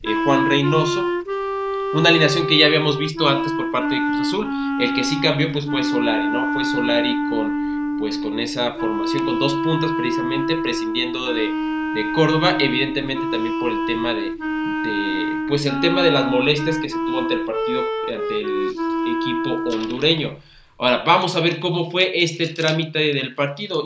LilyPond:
\new Staff \with { instrumentName = "clarinet" } { \time 4/4 \tempo 4 = 96 e'4 f'4 g'2~ | g'4 e'4 d'4 cis'4~ | cis'4 d'2.~ | d'2 e'2~ |
e'2 dis'2~ | dis'4 e'2 dis'4~ | dis'4 cis'4. dis'8 e'4 | a'4 gis'8 fis'8 e'2 | }